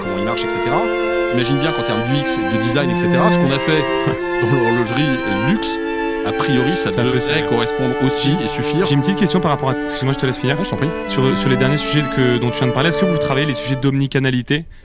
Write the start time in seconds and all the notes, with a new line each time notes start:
0.00 A3 F4 C5 F5
0.39 A#4
0.72 C5
1.40 A#3 D5 G5
2.06 C4 E4 C5
2.78 F3 F4 A5
3.45 E4 G4 A#5
4.16 F4 A5
4.85 C4 E4 G5
5.20 A#4
5.54 C#4 A4 A5
6.27 G5
6.93 D4 F#5
8.30 D3
9.67 D4
10.03 C#4
10.38 B3 B4
10.73 A3
11.03 G3 E5
11.74 A3 C#4 A4
12.42 D3 A3 D5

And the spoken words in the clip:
comment il marche, etc. T'imagines bien qu'en termes d'UX et de design, etc., ce qu'on a fait dans l'horlogerie et le luxe, a priori, ça, devrait correspondre aussi et suffire. J'ai une petite question par rapport à. Excuse-moi, je te laisse finir. je t'en prie. Sur, sur les derniers sujets que, dont tu viens de parler, est-ce que vous travaillez les sujets d'omnicanalité?